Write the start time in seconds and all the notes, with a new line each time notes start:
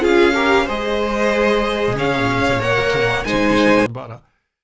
0.00 C#4 F4 G#4 F5
0.34 G4 A#4
0.65 G#3 G#4 C5 D#5
1.97 C#4 C#5 F5
2.59 A#3 A#4 F#5
3.24 G#3 D#4 C5 G#5